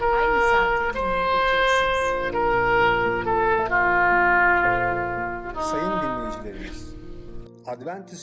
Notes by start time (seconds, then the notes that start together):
0.00 A#4
0.94 C5
2.33 A#4
3.25 A4
3.69 F4
5.53 D#4